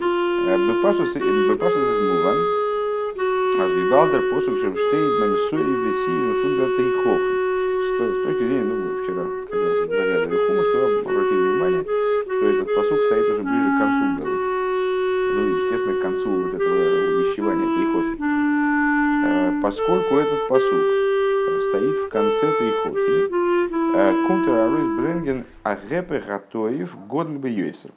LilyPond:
\new Staff \with { instrumentName = "clarinet" } { \time 4/4 \tempo 4 = 76 f'4. fis'8 gis'2 | fis'2 gis'4 fis'4~ | fis'1 | gis'8 ais'8 gis'4 fis'4 gis'8 fis'8 |
gis'4 cis'4 fis'2~ | fis'4 g'4 e'4 d'4~ | d'4 a'4 g'2 | a'4 g'8 f'8 e'2 | }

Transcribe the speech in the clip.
Бепаштус из Муван, Азбибалдер посук Шемштейт Мамсуи Веси Фундер Тейхоха. С точки зрения, ну, мы вчера, когда заглядывали в Хуму, что обратили внимание, что этот посук стоит уже ближе к концу главы. Ну, естественно, к концу вот этого увещевания Тейхохи. Поскольку этот посук стоит в конце Тейхохи, Кунтер Аройс Бренген Агепе Гатоев Йойсер.